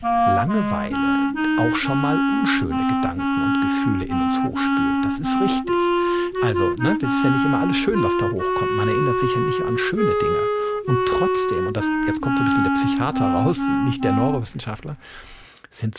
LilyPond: \new Staff \with { instrumentName = "clarinet" } { \time 4/4 \tempo 4 = 133 ais4 gis4 cis'4 dis'4 | cis'2 c'4 cis'4~ | cis'4 c'4 cis'4. c'8~ | c'8 f'4. fis'8 f'8 dis'8 cis'8~ |
cis'4. f'4 fis'4.~ | fis'2 gis'2 | fis'2 dis'4 cis'4~ | cis'4 c'4 cis'4 c'4 | }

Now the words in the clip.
Langeweile auch schon mal unschöne Gedanken und Gefühle in uns hochspült. Das ist richtig. Also, ne, es ist ja nicht immer alles schön, was da hochkommt. Man erinnert sich ja nicht an schöne Dinge. Und trotzdem, und das, jetzt kommt so ein bisschen der Psychiater raus, nicht der Neurowissenschaftler, sind